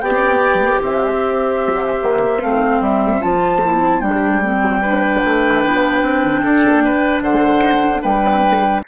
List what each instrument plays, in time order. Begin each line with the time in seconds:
0.00 bassoon B3, clarinet G4, oboe D5, flute G5
0.80 bassoon C4, oboe C5, flute E5
2.02 bassoon A#3
2.41 bassoon A3, clarinet C4, flute F5
2.80 bassoon G3, flute E5
3.20 bassoon F3, clarinet F4, flute A5
3.62 clarinet E4
4.00 bassoon G3, clarinet D4, flute G5
4.43 clarinet C4
4.81 clarinet D4, oboe B4
5.24 bassoon A3
5.65 bassoon B3
6.01 bassoon C4
6.43 bassoon D4, oboe A4
6.84 oboe B4
7.21 bassoon D3, oboe C5, flute F#5
8.02 bassoon G3, oboe B4, flute G5